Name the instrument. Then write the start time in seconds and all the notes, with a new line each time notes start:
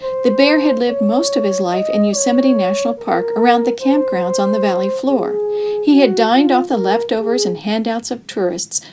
horn
0.00 C5
0.86 C#5
1.71 D#5
2.13 C#5
2.97 A#4
3.79 C5
5.07 G#4
5.89 F#4
6.33 F4
6.70 A#4
7.18 G#4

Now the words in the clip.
The bear had lived most of his life in Yosemite National Park around the campgrounds on the valley floor. He had dined off the leftovers and handouts of tourists,